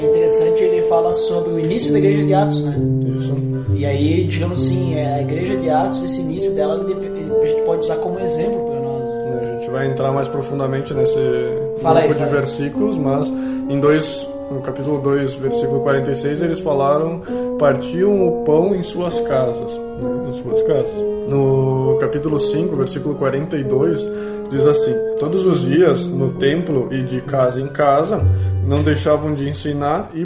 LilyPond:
\new Staff \with { instrumentName = "tuba" } { \time 4/4 \tempo 4 = 66 a2 d4 c4 | g,4 c4 c'4 g4 | a4 ais2. | a4 ais4 c'4 cis'4~ |
cis'4 ais4 fis4 b4 | ais8 gis8 ais4 b8 a8 gis4 | a8 gis8 fis4 gis4 a4 | f4 fis4 cis4 fis,4 | }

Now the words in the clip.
interessante, ele fala sobre o início da igreja de Atos, né? Isso. E aí, digamos assim, a igreja de Atos, esse início dela, a gente pode usar como exemplo para nós. né? Né, A gente vai entrar mais profundamente nesse Fala aí, grupo de aí. versículos, mas em dois, no capítulo 2, versículo 46, eles falaram partiam o pão em suas casas, né, em suas casas. No capítulo 5, versículo 42, diz assim: Todos os dias no templo e de casa em casa não deixavam de ensinar e